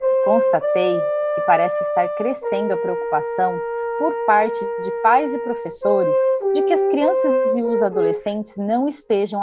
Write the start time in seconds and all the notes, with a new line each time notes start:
0.00 C5
0.60 D5
2.42 A#4
5.81 C5
6.40 G4
7.00 C5
7.62 A#4
7.91 G#4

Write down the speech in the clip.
constatei que parece estar crescendo a preocupação por parte de pais e professores de que as crianças e os adolescentes não estejam